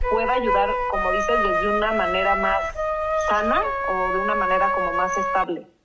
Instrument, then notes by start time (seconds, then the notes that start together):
flute
0.02 B4
0.92 D#5
1.81 E5
2.74 D#5
3.62 C#5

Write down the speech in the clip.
pueda ayudar, como dices, desde una manera más sana o de una manera como más estable.